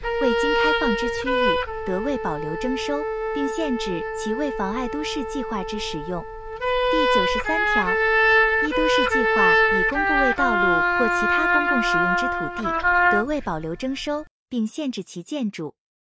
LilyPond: \new Staff \with { instrumentName = "oboe" } { \time 4/4 \tempo 4 = 145 ais'2. b'4 | a'1~ | a'1~ | a'1 |
b'2 gis'4 a'4~ | a'4 b'4 a'2 | g'4 f'2.~ | f'2~ f'8 e'8 f'4 | }